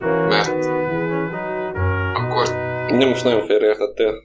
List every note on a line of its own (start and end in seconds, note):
0.01 0.42 E3
0.01 0.44 A#3
0.01 0.41 C#4
0.01 0.44 F#4
0.41 0.86 D#3
0.41 1.09 B3
0.41 0.85 F#4
0.41 1.74 B4
0.87 1.30 E3
0.87 1.28 G#4
1.09 1.31 C#4
1.28 1.73 F#3
1.28 1.75 D#4
1.28 3.46 F#4
1.74 2.17 F#2
1.74 2.17 C#4
1.74 2.17 A#4
2.17 3.47 B2
2.17 3.47 D#4
2.17 3.47 B4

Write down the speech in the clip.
Mert akkor Nem most nagyon félreértettél.